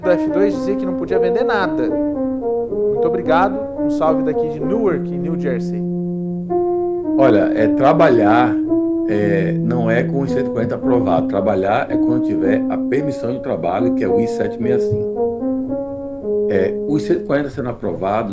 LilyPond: \new Staff \with { instrumentName = "tuba" } { \time 4/4 \tempo 4 = 111 dis'8 d'8 c'4 ais4 dis'8 d'8 | c'8 ais8 gis8 ais8 c'8 cis'8 d'8 c'8 | ais8 c'8 f2. | f'4 dis'4 d'4 dis'4 |
e'4 e2 b4 | c'4 cis'4 dis'4 c'4 | cis'4. c'8 ais4 gis4 | ais8 c'8 cis'4 gis2 | }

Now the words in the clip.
do F2 dizia que não podia vender nada. Muito obrigado. Um salve daqui de Newark, em New Jersey. Olha, é trabalhar é, não é com o 140 aprovado. Trabalhar é quando tiver a permissão de trabalho, que é o I-765. É, o I-140 sendo aprovado